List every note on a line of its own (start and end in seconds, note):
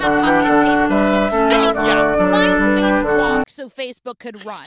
0.00 0.22 D3
0.00 1.31 D4
0.00 0.22 F#4
0.00 0.88 F#5
0.23 0.44 E3
0.23 0.43 G4
0.43 0.88 D3
0.43 0.64 A4
0.67 0.88 F#4
0.88 1.31 G3
0.88 1.32 B4
0.88 1.73 E5
1.31 1.74 A3
1.31 1.72 C#4
1.31 1.51 A4
1.51 1.73 E4
1.72 2.18 D3
1.72 2.15 A3
1.72 2.17 F#4
1.72 2.60 D5
2.15 2.58 F#3
2.15 3.23 D4
2.15 2.81 A4
2.58 3.01 G3
2.58 3.04 B4
2.81 3.02 G4
3.01 3.44 D3
3.01 3.44 F#4
3.01 3.44 A4
3.25 3.44 C4